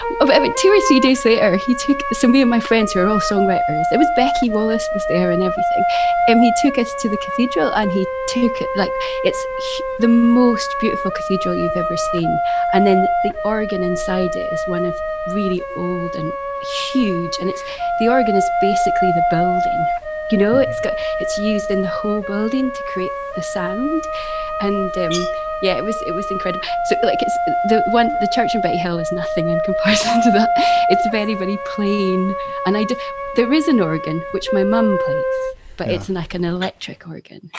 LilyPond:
\new Staff \with { instrumentName = "flute" } { \time 4/4 \tempo 4 = 54 ais'8 c''8 cis''4. dis''8 f''4 | dis''4 f''4 cis''4 c''4~ | c''4 cis''4 dis''4 f''4 | dis''2 cis''2 |
f''2 dis''2 | cis''4 dis''2. | f''2 dis''4 f''4 | cis''2. c''4 | }